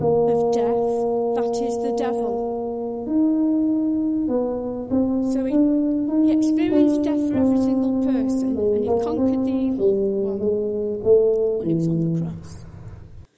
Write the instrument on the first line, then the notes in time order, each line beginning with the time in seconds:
tuba
0.00 A#3
3.06 D#4
4.27 B3
4.90 C4
5.50 D4
6.07 D#4
6.71 D4
7.33 C4
8.55 G#3
8.87 A#3
9.17 C4
9.78 G3
10.39 G#3
11.03 A3
11.62 E3